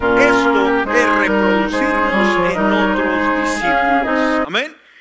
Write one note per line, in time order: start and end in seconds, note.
0.00 0.43 A#2
0.00 0.85 C#4
0.00 0.64 F4
0.00 0.83 A#4
0.43 0.84 A#3
0.65 0.86 G4
0.84 1.26 G#3
0.84 2.13 D#4
0.84 1.25 G#4
0.84 1.27 C5
1.25 1.69 G3
1.25 1.68 A#4
1.25 1.70 A#4
1.71 2.11 G#3
1.71 2.54 G#4
1.71 2.11 C5
2.11 2.32 G3
2.11 2.54 F4
2.11 2.53 C#5
2.36 2.57 F3
2.53 2.98 G3
2.53 3.60 D#4
2.53 2.96 A#4
2.53 2.74 D#5
2.77 2.93 C#5
2.93 3.62 G#3
2.93 4.45 G#4
2.93 3.57 C5
3.60 4.03 C#4
3.60 4.05 C#4
3.60 4.03 F5
4.03 4.45 C4
4.03 4.45 D#4
4.03 4.45 D#5